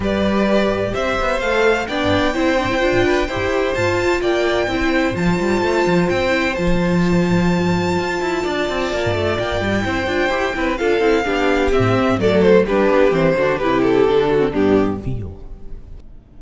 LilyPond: <<
  \new Staff \with { instrumentName = "violin" } { \time 4/4 \tempo 4 = 128 d''2 e''4 f''4 | g''1 | a''4 g''2 a''4~ | a''4 g''4 a''2~ |
a''1 | g''2. f''4~ | f''4 e''4 d''8 c''8 b'4 | c''4 b'8 a'4. g'4 | }
  \new Staff \with { instrumentName = "violin" } { \time 4/4 b'2 c''2 | d''4 c''4. b'8 c''4~ | c''4 d''4 c''2~ | c''1~ |
c''2 d''2~ | d''4 c''4. b'8 a'4 | g'2 a'4 g'4~ | g'8 fis'8 g'4. fis'8 d'4 | }
  \new Staff \with { instrumentName = "viola" } { \time 4/4 g'2. a'4 | d'4 e'8 d'16 e'16 f'4 g'4 | f'2 e'4 f'4~ | f'4. e'8 f'2~ |
f'1~ | f'4 e'8 f'8 g'8 e'8 f'8 e'8 | d'4 c'4 a4 d'4 | c'8 d'8 e'4 d'8. c'16 b4 | }
  \new Staff \with { instrumentName = "cello" } { \time 4/4 g2 c'8 b8 a4 | b4 c'4 d'4 e'4 | f'4 ais4 c'4 f8 g8 | a8 f8 c'4 f2~ |
f4 f'8 e'8 d'8 c'8 ais8 a8 | ais8 g8 c'8 d'8 e'8 c'8 d'8 c'8 | b4 c'4 fis4 g8 b8 | e8 d8 c4 d4 g,4 | }
>>